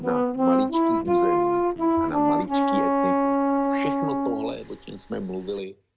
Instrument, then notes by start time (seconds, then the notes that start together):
saxophone
0.00 B3
0.35 C4
0.69 E4
1.02 F4
1.75 E4
2.10 D4
2.45 C#4